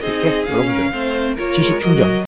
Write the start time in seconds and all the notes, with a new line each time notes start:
0.00 C4 D#4 G#4 D#5
0.44 C#4 F5
0.68 A#4
0.92 A3 C4 C5
1.34 A#3 F4 A#4 C#5
1.59 G#3
1.80 F#3 F#4 D#5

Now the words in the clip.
수 있게 여러분들 지식 충전